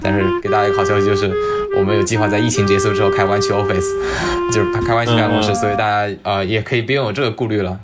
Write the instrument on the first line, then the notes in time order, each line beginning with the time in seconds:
clarinet
0.01 D#4
0.19 F4
0.44 G4
1.27 G#4
1.68 G4
1.86 F4
2.12 D#4
2.52 G4
4.19 F4
5.04 D#4
5.43 A#3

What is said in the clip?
但是给大家一个好消息，就是 我们有计划在疫情结束之后开湾区 office，就是开湾区办公室，所以大家呃也可以不用有这个顾虑了。